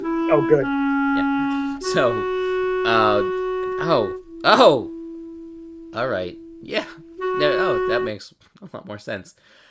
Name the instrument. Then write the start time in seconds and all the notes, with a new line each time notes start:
clarinet
0.00 E4
0.58 C#4
1.81 F#4
4.19 E4
7.18 F#4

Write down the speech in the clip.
Oh, good. Yeah. So, uh, oh, oh, all right, yeah. No, oh, that makes a lot more sense.